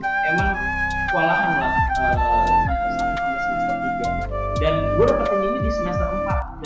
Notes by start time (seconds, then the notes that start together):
0.01 G5
0.54 G#5
1.07 G5
1.61 A5
1.88 G5
2.16 A5
2.67 F5
4.30 D5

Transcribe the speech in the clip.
emang kewalahan lah eh, semester 1 sampai semester 3 dan gue dapetin ini di semester 4